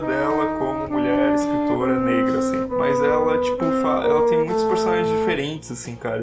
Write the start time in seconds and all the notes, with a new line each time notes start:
0.00 D#4
0.89 D4
1.78 C4
2.68 B3
3.57 C4
4.01 A#3
4.47 A3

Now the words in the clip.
dela como mulher escritora negra, assim. Mas ela, tipo, fa- ela tem muitos personagens diferentes, assim, cara.